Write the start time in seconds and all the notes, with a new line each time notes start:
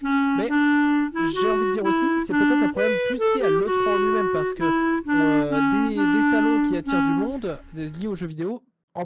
0.00 C#4
0.46 D4
1.11 E4
1.32 F#4
1.81 E4
2.28 D4
2.75 B4
3.17 A4
3.40 G4
3.63 F#4
4.57 E4
5.04 D4
5.47 C#4
5.93 D4
6.83 C#4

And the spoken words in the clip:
Mais j'ai envie de dire aussi, c'est peut-être un problème plus lié à l'E3 en lui-même, parce que on, euh, des, des salons qui attirent du monde euh, liés aux jeux vidéo, en